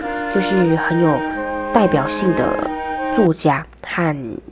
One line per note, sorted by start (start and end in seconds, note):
0.00 0.65 D4
0.00 0.64 F4
0.00 1.31 A#4
0.00 0.65 F5
0.64 3.25 D#4
0.64 1.31 D#4
0.64 1.97 G5
1.33 2.63 G#3
1.33 2.64 C5
1.97 2.63 G#5
2.63 3.27 D#4
2.63 2.96 A#4
2.63 3.27 G5
2.96 3.27 C5